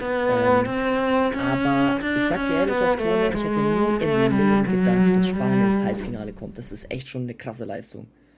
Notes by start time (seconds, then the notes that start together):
0.00 B3
0.65 C4
1.34 C#4
2.01 D4
2.35 C#4
2.68 B3
2.98 A3
3.34 G#3
4.00 A3
4.30 G3
4.66 F#3
5.33 G3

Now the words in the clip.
Ähm, aber ich sag dir ehrlich auch, Tone, ich hätte nie im Leben gedacht, dass Spanien ins Halbfinale kommt. Das ist echt schon eine krasse Leistung.